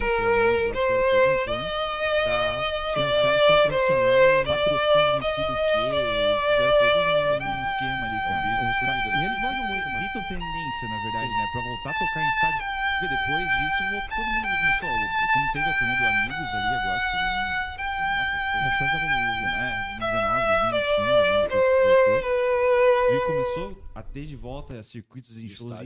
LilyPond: \new Staff \with { instrumentName = "violin" } { \time 4/4 \tempo 4 = 81 ais'4 c''4 dis''2 | d''4 c''4 d''4 dis''4 | d''2 g''2~ | g''2 ais''2 |
a''4 g''2 a''8 g''8 | a''4 g''4 fis''2 | g''2. e''4 | d''4 c''4 b'2 | }